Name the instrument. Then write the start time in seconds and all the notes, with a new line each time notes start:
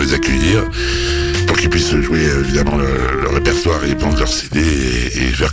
viola
0.00 E4
0.75 F4
2.93 G4
3.29 F4
3.67 D#4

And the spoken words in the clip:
les accueillir, pour qu'ils puissent jouer évidemment leur, leur répertoire et vendre leurs CD et, et faire